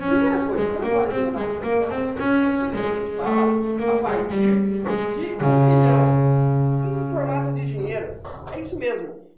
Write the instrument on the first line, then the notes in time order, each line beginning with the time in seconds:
double bass
0.00 C#4
0.57 G#3
0.83 A#3
1.10 C4
1.35 G#3
1.63 A#3
1.90 C4
2.18 C#4
2.73 G#3
3.25 A3
3.79 A#3
4.07 G#3
4.31 G3
4.88 G#3
5.41 C#3